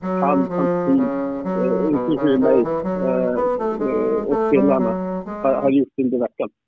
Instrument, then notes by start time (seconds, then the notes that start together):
bassoon
0.02 F#3
0.48 F3
0.96 C#3
1.44 F#3
1.92 B2
2.15 C#3
2.40 D#3
2.63 E3
2.83 F#3
3.35 B3
3.57 A3
3.78 G#3
4.30 A3
4.54 G3
4.77 F#3
5.24 G#3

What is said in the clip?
Han, hans team, eh, inklusive mig eh, eh, och spelarna har, har gjort under veckan